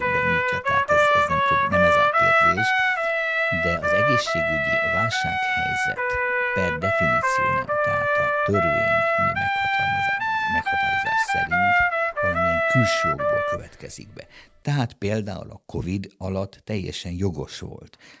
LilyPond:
\new Staff \with { instrumentName = "trumpet" } { \time 4/4 \tempo 4 = 141 b'4. cis''8 d''4 cis''4 | d''4 e''4 fis''4 e''4~ | e''4 d''4 e''2 | fis''2 b'2 |
e''4 c''4 d''2 | e''2 g''2 | a''4 g''4 a''8 g''8 f''4 | e''8 d''8 e''2 d''4 | }